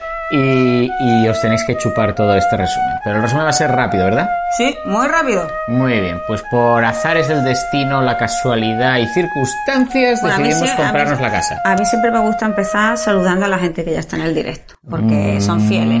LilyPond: \new Staff \with { instrumentName = "flute" } { \time 4/4 \tempo 4 = 140 e''2 fis''4 e''4 | dis''4 f''4 fis''4 gis''4 | fis''4 f''2 dis''4~ | dis''2. gis''4 |
dis''4 f''2. | fis''8. gis''2~ gis''16 fis''4~ | fis''2 gis''4 f''4~ | f''4 dis''2 cis''4 | }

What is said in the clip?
y, y os tenéis que chupar todo este resumen. Pero el resumen va a ser rápido, ¿verdad? Sí, muy rápido. Muy bien, pues por azares del destino, la casualidad y circunstancias Bueno, decidimos sí- a mí- comprarnos la casa. A mí siempre me gusta empezar saludando a la gente que ya está en el directo, porque son fieles.